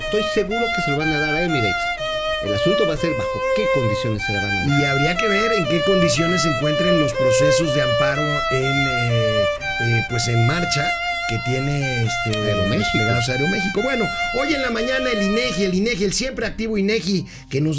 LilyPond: \new Staff \with { instrumentName = "violin" } { \time 4/4 \tempo 4 = 122 dis''4 f''4 g''4 f''4 | dis''4 d''4 c''2~ | c''8 g''4 f''4 e''4 d''8~ | d''8 e''4 d''4 c''4 d''8~ |
d''8 e''4 f''4 d''4 g''8~ | g''8 f''2.~ f''8 | g''8 f''8 dis''4 f''4 g''4 | f''2 dis''2 | }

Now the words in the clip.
Estoy seguro que se lo van a dar a Emirates. El asunto va a ser bajo qué condiciones se la van a dar. Y habría que ver en qué condiciones se encuentren los procesos de amparo en, eh, eh, pues en marcha que tiene este Aeroméxico. desplegados Aeroméxico. Bueno, hoy en la mañana el INEGI, el INEGI, el siempre activo INEGI, que nos